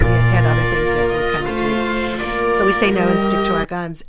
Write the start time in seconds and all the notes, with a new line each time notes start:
0.00 A#2 F4 A#4 D5
0.72 A#3
1.08 D#5
1.44 A3 C5 F5
2.18 A#3 A#4 D5
2.90 G3 G4 D#5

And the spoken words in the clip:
We had, had other things that were kind of sweet. So we say no and stick to our guns.